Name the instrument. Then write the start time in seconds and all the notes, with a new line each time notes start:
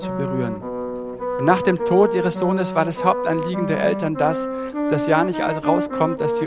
bassoon
0.00 F#3
0.59 B2
1.18 B3
1.78 A#3
2.33 F#3
2.94 B3
3.51 G3
4.13 C4
4.72 D4
5.31 D#4
5.62 D4
5.89 C4
6.17 A#3